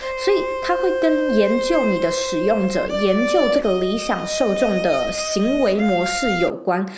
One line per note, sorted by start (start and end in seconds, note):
0.00 2.88 C5
2.88 3.61 D5
3.63 5.78 D#5
5.78 6.50 F5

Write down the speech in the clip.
所以它会跟研究你的使用者、研究这个理想受众的行为模式有关。